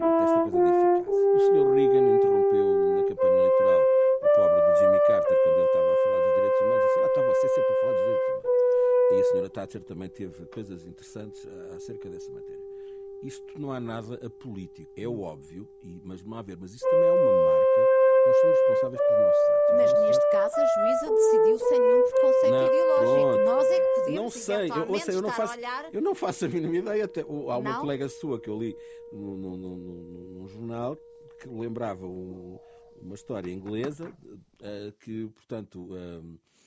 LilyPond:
\new Staff \with { instrumentName = "horn" } { \time 4/4 \tempo 4 = 57 e'8 f'8 g'2 c''4 | d''4 c''2. | b'4 g'2.~ | g'1 |
c''2 d''4. e''8 | a'8 b'8 c''2 ais'4~ | ais'1~ | ais'1 | }